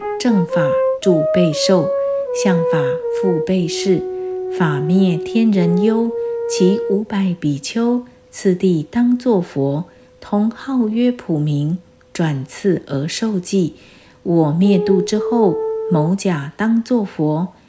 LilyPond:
\new Staff \with { instrumentName = "horn" } { \time 4/4 \tempo 4 = 119 gis'8 ais'8 c''4 dis''4 cis''4~ | cis''8 b'4. ais'4 fis'4~ | fis'2. gis'4 | ais'2 b'2~ |
b'1~ | b'1~ | b'1~ | b'4 gis'4 a'2 | }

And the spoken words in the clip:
正法住备受，相法复备世，法灭天人忧。其五百比丘，次第当作佛，同号曰普明。转次而受记。我灭度之后，某甲当作佛，